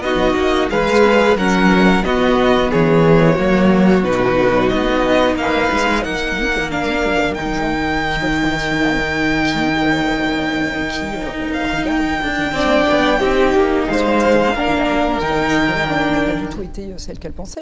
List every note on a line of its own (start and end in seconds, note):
0.00 0.33 B3
0.00 0.70 D#4
0.00 0.71 F#4
0.00 0.68 D#5
0.36 0.69 A#3
0.69 1.36 G#3
0.69 1.36 G#4
0.69 1.37 B4
0.69 1.36 F5
1.36 2.02 F#3
1.36 2.04 C#4
1.36 2.04 A#4
1.36 2.04 F#5
2.04 2.70 B3
2.04 3.37 B3
2.04 2.70 F#4
2.04 2.71 D#5
2.70 3.38 E3
2.70 3.34 G#4
2.70 4.04 C#5
3.34 4.03 F#3
3.34 4.04 A#3
3.34 5.34 F#4
4.03 4.69 B2
4.03 6.69 D#4
4.03 4.68 B4
4.68 5.35 B3
4.68 5.35 D#5
5.35 5.68 A#3
5.35 6.03 B4
5.35 6.03 F5
5.72 6.04 G#3
6.03 7.38 A#3
6.03 12.53 A#4
6.03 6.70 F#5
6.69 7.36 D4
6.69 7.34 F5
7.34 11.21 D#3
7.34 12.52 D#4
7.34 11.50 G5
11.21 12.21 D#4
11.53 11.85 F5
11.85 13.85 G5
12.22 12.52 D4
12.52 12.85 C4
12.52 13.18 D4
12.52 13.19 D5
12.89 13.20 B3
13.18 13.53 C4
13.18 14.52 D#4
13.18 13.86 G4
13.54 13.88 A#3
13.87 14.54 G#3
13.87 14.54 C5
13.87 15.20 F5
14.54 15.21 A#3
14.54 15.21 D4
14.54 16.54 A#4
15.20 16.55 D#3
15.20 15.87 D#4
15.20 16.53 G5
15.87 16.53 D4